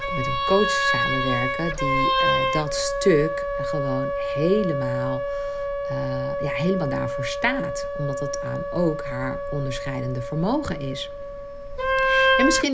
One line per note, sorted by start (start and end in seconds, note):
0.00 1.74 C#5
1.78 2.63 C5
2.63 11.76 C#5
11.78 12.64 C5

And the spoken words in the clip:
met een coach samenwerken die uh, dat stuk gewoon helemaal uh, ja, helemaal daarvoor staat. Omdat het aan ook haar onderscheidende vermogen is. En misschien